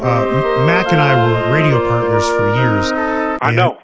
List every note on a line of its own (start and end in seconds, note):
0.00 0.42 C4
0.00 0.85 G4
0.00 2.11 C5
0.00 0.85 D#5
0.42 0.83 A#3
0.83 1.68 A3
0.83 2.54 F4
0.83 1.27 F5
1.32 1.71 D#5
1.68 2.53 A#3
1.68 2.54 D5
2.11 2.95 A#4
2.54 3.39 C4
2.54 3.38 D#4
2.54 3.38 D#5
2.96 3.38 A4